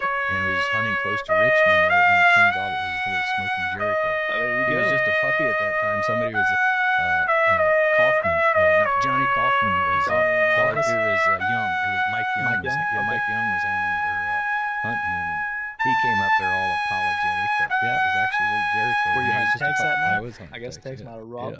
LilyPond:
\new Staff \with { instrumentName = "trumpet" } { \time 4/4 \tempo 4 = 95 cis''2 dis''4 f''4 | fis''2 dis''2~ | dis''2 fis''4. e''8 | dis''4 e''8 dis''8 cis''2 |
dis''4 e''4 fis''2 | gis''1~ | gis''4 a''4 gis''2 | fis''4 gis''2 fis''4 | }